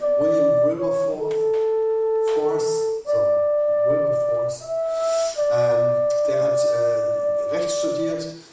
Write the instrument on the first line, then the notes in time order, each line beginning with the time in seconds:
horn
0.00 D5
0.76 C#5
1.17 A4
3.05 D5
4.60 E5
5.35 D5